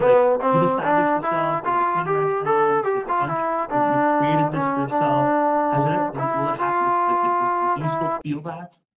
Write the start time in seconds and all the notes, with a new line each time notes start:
0.00 B3
0.41 C4
0.83 D4
1.22 E4
1.64 F4
2.05 G4
2.45 A4
2.84 G4
3.08 F4
3.28 E4
3.69 D4
4.52 C#4
4.89 D4
6.18 E4
6.58 F4
7.80 E4